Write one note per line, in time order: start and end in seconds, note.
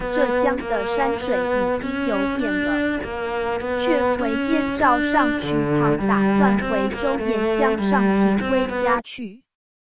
0.00 0.58 B3
0.60 1.20 A#3
1.20 1.80 B3
1.82 2.39 C#4
2.39 2.99 D4
3.03 3.60 A#3
3.60 4.19 B3
4.19 4.79 C#4
4.81 5.41 D4
5.41 5.98 D3
5.98 6.58 G3
6.60 6.90 C4
6.93 7.18 A#3
7.18 7.78 A3
7.78 8.38 G3
8.40 8.69 C4
8.69 8.99 B3